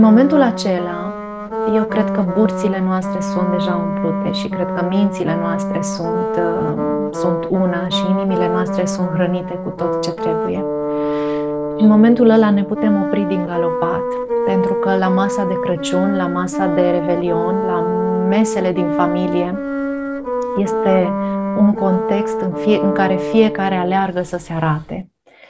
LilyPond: \new Staff \with { instrumentName = "bassoon" } { \time 4/4 \tempo 4 = 80 fis4 gis4 a8 g8 fis4 | g2 fis4 g4 | a4 d8 e8 fis8 g8 a8 g8 | fis4 e8 a8 d2~ |
d4 d'4 b4 ais4 | b4 cis'4 d'4 a4~ | a4 d'4 cis'4 b8 a8 | g4 a4 d2 | }